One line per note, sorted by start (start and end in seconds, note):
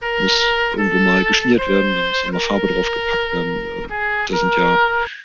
0.01 0.77 A#4
0.77 1.55 A4
1.57 2.32 C5
2.32 3.87 A#4
3.89 4.28 G#4
4.31 5.07 A#4